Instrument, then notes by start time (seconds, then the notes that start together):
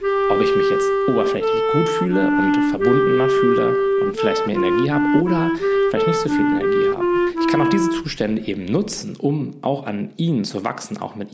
clarinet
0.00 G4
1.38 A4
2.08 D4
2.77 G4
4.14 A4
4.53 F4
4.87 D4
5.22 E4
5.59 G4
5.93 A4
6.26 D4
6.60 G4
6.97 F4
7.32 E4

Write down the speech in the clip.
Ob ich mich jetzt oberflächlich gut fühle und verbundener fühle und vielleicht mehr Energie habe oder vielleicht nicht so viel Energie habe. Ich kann auch diese Zustände eben nutzen, um auch an ihnen zu wachsen, auch mit